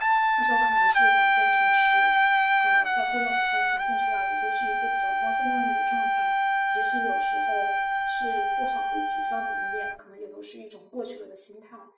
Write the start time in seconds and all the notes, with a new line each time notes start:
0.00 A5
0.94 G5
2.85 F#5
3.78 G5